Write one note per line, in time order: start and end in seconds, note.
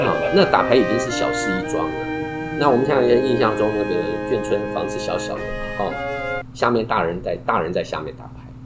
0.00 0.53 B3
0.00 0.54 G#4
0.00 0.55 D5
0.00 0.55 G5
0.53 1.07 C4
0.53 1.07 G4
0.53 1.09 C5
0.53 1.09 D#5
1.07 1.62 D4
1.07 1.60 F4
1.07 2.70 A#4
1.07 1.62 F5
1.60 5.35 D#4
1.60 2.15 D#4
1.60 2.69 G5
2.16 2.69 D#3
2.69 5.87 G#3
2.69 5.92 C5
2.69 5.34 G#5
5.34 6.42 G#4
5.34 5.88 D#5
5.87 6.41 C#4
5.87 6.19 C#5
5.87 6.42 F5
6.19 6.42 C5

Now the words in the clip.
好，那打牌已经是小事一桩了。那我们现在印象中那个眷村房子小小的嘛，哈，下面大人在大人在下面打牌，